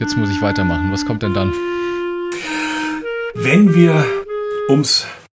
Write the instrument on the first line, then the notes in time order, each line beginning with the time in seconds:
clarinet
0.00 D4
1.21 F4
2.42 D#4
3.01 A#4
3.34 G#4
3.64 G4
4.25 G#4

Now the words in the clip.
Jetzt muss ich weitermachen. Was kommt denn dann? Wenn wir ums,